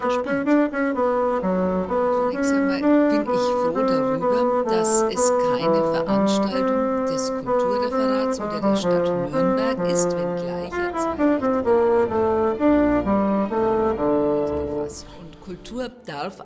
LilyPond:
\new Staff \with { instrumentName = "bassoon" } { \time 4/4 \tempo 4 = 129 b8 cis'8 d'8 cis'8 b4 fis4 | b4 cis'4 d'4 b4 | c'4 b4 a4 b4 | e4 g4 c'2 |
b4 c'4 gis8 g8 f4 | c'4 f2 f'8 e'8 | d'8 c'8 ais4 a4 d'4 | g4 a4 d2 | }